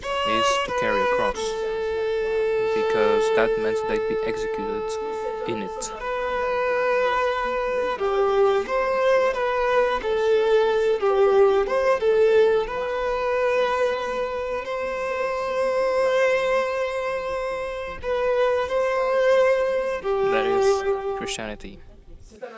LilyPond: \new Staff \with { instrumentName = "violin" } { \time 4/4 \tempo 4 = 90 cis''4 b'4 a'2~ | a'1~ | a'4 b'2. | g'4 c''4 b'4 a'4~ |
a'8 g'4 c''8 a'4 b'4~ | b'2 c''2~ | c''2. b'4 | c''2 g'2 | }